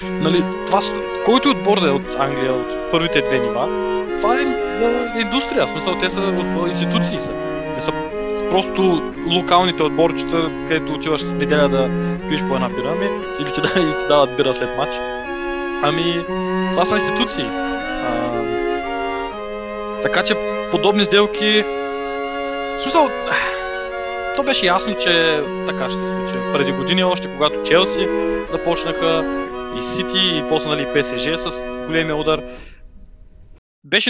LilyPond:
<<
  \new Staff \with { instrumentName = "violin" } { \time 4/4 \tempo 4 = 59 cis''2 dis''2 | f''2 dis''2~ | dis''4 cis''2.~ | cis''4 fis''4 gis''2 |
ais''8 gis''8 fis''4 f''4 dis''4~ | dis''4 f''2 fis''8 f''8 | dis''4 cis''2 b'4 | cis''4 dis''2. | }
  \new Staff \with { instrumentName = "violin" } { \time 4/4 ais'2 fis'4 b'8 ais'8 | gis'4 ais'2 fis'8 ais'8 | gis'8 fis'8 f'2 gis'4 | ais'8 b'8 cis''4 dis''4 cis''4~ |
cis''2 gis'8 ais'8 c''4~ | c''4 cis''2.~ | cis''8 b'8 ais'2 gis'4 | fis'1 | }
  \new Staff \with { instrumentName = "viola" } { \time 4/4 fis'2 dis'4 gis'8 fis'8 | f'8 dis'8 cis'2. | c'4 cis'2. | fis'2. f'4 |
fis'4 cis'8 dis'8 f'8 g'8 gis'4~ | gis'2. fis'4~ | fis'2. dis'8 e'8 | dis'8 cis'8 b2. | }
  \new Staff \with { instrumentName = "cello" } { \time 4/4 fis8 gis8 ais8 fis8 b8 ais8 gis4 | cis'8 c'8 ais8 gis8 fis8 f8 dis4 | gis4 cis2 f4 | fis8 gis8 ais4 b4 cis'4 |
fis8 gis8 ais8 c'8 cis'4 gis4~ | gis4 cis'4. b8 ais4 | b4 fis2 gis4 | ais4 b2. | }
>>